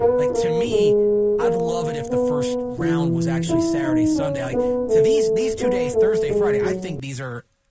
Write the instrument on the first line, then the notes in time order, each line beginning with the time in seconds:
tuba
0.00 B3
0.33 A#3
0.70 G#3
1.40 A#3
2.09 B3
2.78 E3
3.49 E4
3.83 D#4
4.15 C#4
4.53 B3
4.88 A3
5.60 B3
5.93 A3
6.29 G#3
6.62 F#3